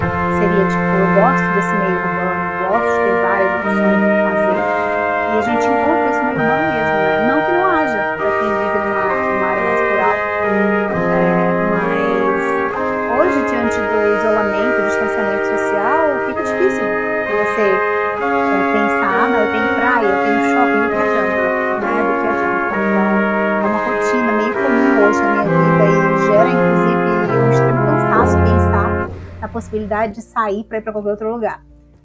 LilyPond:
<<
  \new Staff \with { instrumentName = "trumpet" } { \time 4/4 \tempo 4 = 66 c''2. d''4 | dis''4 f''2 g''4~ | g''4 dis''2.~ | dis''4 cis''4 c''4 ais'4~ |
ais'2 dis''2 | f''4 fis''4 f''4 dis''4 | cis''2 c''4 ais'4 | c''4 gis'4 g'8 f'4. | }
  \new Staff \with { instrumentName = "trumpet" } { \time 4/4 a'2. ais'4~ | ais'4 c''4 ais'2~ | ais'2 c''4. ais'8 | gis'4. g'8 gis'2 |
g'2 gis'4 c''4 | cis''4 ais'4 gis'4. fis'8 | f'4 ais'4 gis'4 g'8 f'8 | g'4 f'4 e'4 c'4 | }
  \new Staff \with { instrumentName = "trombone" } { \time 4/4 f'1 | dis'2 d'4 dis'4~ | dis'4 g'2 gis'4 | c'4 cis'4 dis'2~ |
dis'2. gis'4~ | gis'4 cis'2 c'4 | cis'4 dis'2 e'8 f'8 | c'2 ais8 gis4. | }
  \new Staff \with { instrumentName = "double bass" } { \time 4/4 f2. ais4 | g4 gis4 ais4 dis4~ | dis4 dis'4 c'8 ais8 gis8 g8 | f4 ais4 c'8 cis'8 dis'4~ |
dis'2 c'4 gis4 | cis'4 ais8 c'8 cis'4 gis4 | ais8 gis8 g4 gis4 cis'4 | e4 f4 c4 f,4 | }
>>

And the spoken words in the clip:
Seria tipo, eu gosto desse meio urbano, eu gosto de ter várias opções do que fazer. E a gente encontra isso no meio urbano mesmo, né? Não que não haja para quem vive numa, numa área mais rural, é, mas hoje, diante do isolamento, distanciamento social, fica difícil você é, pensar, não, eu tenho praia, eu tenho shopping, do que adianta, né? Do que adianta. Então, é uma rotina meio comum hoje na minha vida e gera, inclusive, um extremo cansaço pensar na possibilidade de sair para ir para qualquer outro lugar.